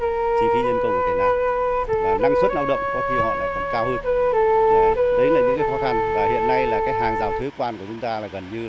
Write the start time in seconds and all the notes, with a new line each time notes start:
0.00 A#4
0.62 B4
1.87 A4
2.18 B4
2.49 C#5
4.03 B4
4.32 A4
4.95 B4
5.58 A4